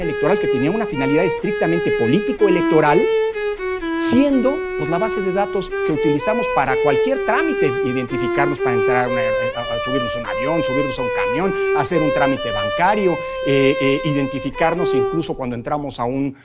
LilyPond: \new Staff \with { instrumentName = "violin" } { \time 4/4 \tempo 4 = 126 gis'2 ais'4 gis'4~ | gis'4 e'4 a'4 gis'8 fis'8 | e'4 fis'2. | g'8 a'8 b'4 a'4 g'4~ |
g'4 f'4 g'4 c''4 | d''4. c''4. b'4 | g'4 c''4 d''4 c''4~ | c''2~ c''8 b'8 g'4 | }